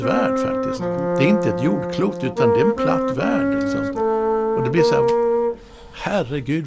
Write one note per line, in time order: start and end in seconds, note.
0.00 0.78 C4
0.78 2.35 F3
2.35 2.75 A#3
2.75 3.15 C4
3.17 3.94 C#4
3.94 4.73 A3
4.75 5.54 A#3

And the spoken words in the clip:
värld faktiskt. Det är inte ett jordklot utan det är en platt värld. Liksom. Just det. Och det blir så här, herregud